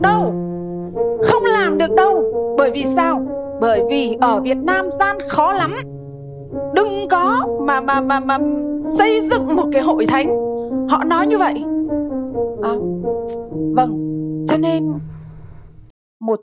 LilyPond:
\new Staff \with { instrumentName = "tuba" } { \time 4/4 \tempo 4 = 129 f2 ais8 a8 g4 | a4 ais4 c'4 cis'4 | ais4 c'4 cis'2 | cis2 cis'4. c'8 |
ais4 c'4 d'4 dis'4 | c'8 d'8 dis'4 ais4 c'4 | d'4 dis'8 d'8 c'8 ais8 gis8 f8 | ais4 dis2. | }